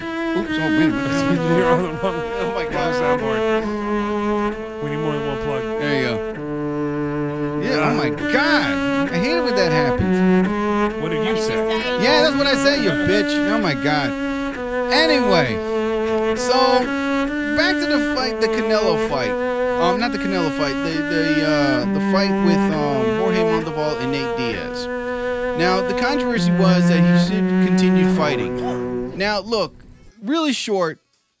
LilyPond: \new Staff \with { instrumentName = "cello" } { \time 4/4 \tempo 4 = 66 e'8 dis'8 cis'8 b8 ais4 b8 a8 | gis4 a2 d4~ | d4 d'8 cis'8 b4 fis8 gis8 | a4 b8 cis'8 d'4 cis'4 |
b4 a4 b8 cis'8 d'4 | a4 b4 cis'4 d'4 | g4 a4 ais4 b4~ | b4 f4 fis4 b,4 | }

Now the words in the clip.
Oops. Oh, wait a minute. What the hell am I doing? You're on the wrong, Oh my God, wrong- soundboard. Wrong soundboard. Wrong soundboard. We need more than one plug. There you go. Yeah. Ah. Oh my God. I hate it when that happens. What did you say? Yeah, that's what I say, you bitch. Oh my god. Anyway, so back to the fight, the Canelo fight. Um, not the Canelo fight, the the uh the fight with um Jorge Mondoval and Nate Diaz. Now the controversy was that he should continue fighting. Now look, really short.